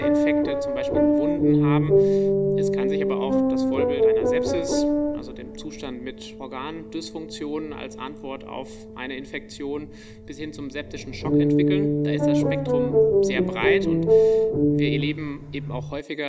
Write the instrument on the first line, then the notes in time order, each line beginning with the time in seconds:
tuba
0.00 D4
0.45 C#4
0.94 D4
1.38 D3
1.88 G3
3.28 C4
3.77 B3
3.97 A3
4.22 B3
4.46 C#4
4.70 D4
5.15 A3
11.25 D3
12.19 D4
12.43 C#4
12.66 B3
12.92 A3
13.10 G3
13.37 F#3
13.62 G3
13.83 E3
14.05 A3
14.54 D3